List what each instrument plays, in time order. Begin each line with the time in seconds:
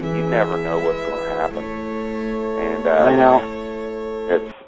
0.00 double bass E3, viola E4, horn G#4, violin E5
0.75 double bass G#3, horn B4
1.51 double bass A3, horn A4, violin C#5